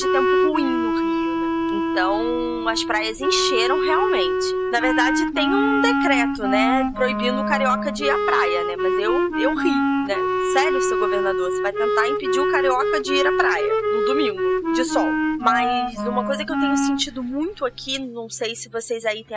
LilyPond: \new Staff \with { instrumentName = "clarinet" } { \time 4/4 \tempo 4 = 113 fis'4 e'2.~ | e'2 fis'2~ | fis'4 dis'4 cis'2 | c'4 gis2 gis'4~ |
gis'8 fis'8 f'8 dis'8 cis'4 fis'4~ | fis'2 gis'4 fis'4 | gis'8 fis'4 gis'16 a'16 gis'4 fis'8 e'8 | dis'4 b4 gis4 cis'4 | }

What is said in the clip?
de tempo ruim no Rio, né? Então, as praias encheram realmente. Na verdade, tem um decreto, né, proibindo o carioca de ir à praia, né? Mas eu, eu ri, né? Sério, seu governador, você vai tentar impedir o carioca de ir à praia no domingo, de sol. Mas uma coisa que eu tenho sentido muito aqui, não sei se vocês aí têm